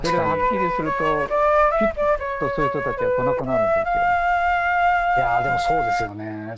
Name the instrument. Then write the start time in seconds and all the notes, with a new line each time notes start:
flute
0.04 B4
0.84 C#5
1.29 D5
1.71 E5
1.96 D5
2.19 C#5
2.97 B4
3.45 E5
3.84 F5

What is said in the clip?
それがはっきりすると、ピュッとそういう人たちが来なくなるんですよ。いやーでもそうですよね。